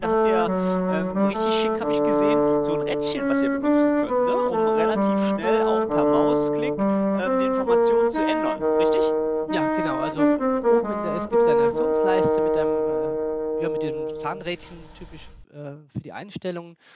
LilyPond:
\new Staff \with { instrumentName = "bassoon" } { \time 4/4 \tempo 4 = 133 a4 fis4. g8 a4 | d2. cis'4 | d'4 b4 a4 g4 | a4 d2 g4 |
c'4 ais4 dis'4 dis4~ | dis4 dis'4. d'8 c'8 ais8 | gis4 ais4 dis2~ | dis1 | }